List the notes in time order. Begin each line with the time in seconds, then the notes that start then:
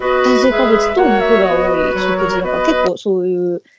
0.00 B3 F#4 B4 D#5
0.48 G#3 G#4 E5
0.94 A#3 F#4 C#5 F#5
1.19 E5
1.43 B3 D#5
1.72 B4
1.94 F#3 C#5
2.17 A#4
2.41 B3 B4 D#5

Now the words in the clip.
炭水化物と肉が多い食事だから結構そういう